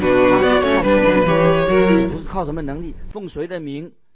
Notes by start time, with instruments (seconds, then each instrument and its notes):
0.00 cello B2, viola D4, violin F#4 B4
0.41 cello B3, viola B3, violin D5
0.61 cello A3, viola C#4, violin C#5
0.82 cello G3, viola D4, violin B4
1.07 cello F#3
1.23 cello E3, viola G4, violin C#5
1.67 cello F#3, viola F#4, violin A#4
1.88 viola E4